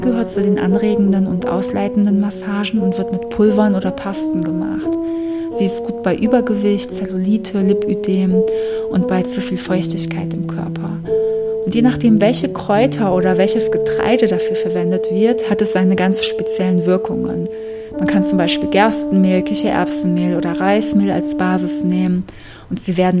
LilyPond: \new Staff \with { instrumentName = "tuba" } { \time 4/4 \tempo 4 = 87 fis8 gis8 ais8 fis8 b4 fis4 | ais4 b8 cis'8 dis'4 e'4 | ais4 b4 fis4 gis4 | a4 b4 e2 |
a4 d8 e8 fis8 d8 a4~ | a1~ | a2 d'2~ | d'1 | }